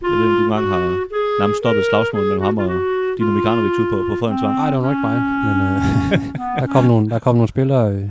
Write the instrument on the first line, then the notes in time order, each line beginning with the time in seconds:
clarinet
0.01 F4
0.53 F#4
1.10 G#4
1.61 A#4
2.12 G#4
2.39 F#4
2.55 F4
2.67 F#4
3.17 F4
4.26 C4
4.78 C#4
6.35 B3
6.64 C#4